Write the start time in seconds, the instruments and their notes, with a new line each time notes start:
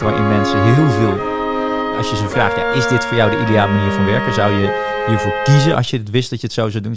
0.00 double bass C#4, saxophone F4, clarinet G#4, oboe C#5
1.15 double bass C4, saxophone D#4, oboe D#5
2.31 double bass A#3, saxophone A#4, clarinet C#5, oboe F5
3.45 double bass G3, oboe D#5
4.60 double bass G#3, saxophone G#4, clarinet C5